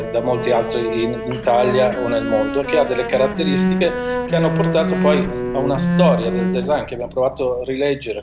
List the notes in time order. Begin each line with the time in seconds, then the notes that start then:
0.00 A3
1.44 G#3
1.94 C#4
2.64 B3
2.87 A#3
3.12 G#3
3.35 F#3
3.84 B3
4.29 E3
4.77 F#3
5.26 B2
5.75 F3
6.22 F#3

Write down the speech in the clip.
da molti altri in, Italia o nel mondo, che ha delle caratteristiche che hanno portato poi a una storia del design che abbiamo provato a rileggere